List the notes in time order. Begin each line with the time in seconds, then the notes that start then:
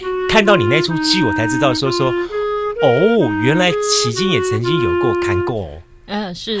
0.00 F#4
0.42 F4
0.87 D#4
1.82 F4
2.28 G#4
2.75 A#4
3.18 D#4
3.65 G#4
4.12 F#4
4.61 F4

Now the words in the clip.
看到你那出剧，我才知道说说。哦，原来旗津也曾经有过看过哦。嗯，是。